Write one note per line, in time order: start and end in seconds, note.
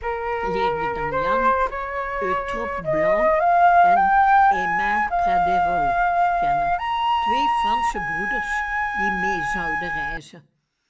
0.02 1.11 A#4
1.11 1.68 C5
1.70 2.83 C#5
2.84 3.40 D#5
3.40 3.96 F5
3.96 4.52 G5
4.52 5.08 G#5
5.10 6.78 F5
6.78 7.91 A#5
7.93 10.17 G#5